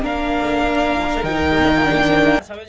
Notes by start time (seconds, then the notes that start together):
0.00 A#3 D4 A#4 F5
1.23 D#3 D#4 G5
1.84 D4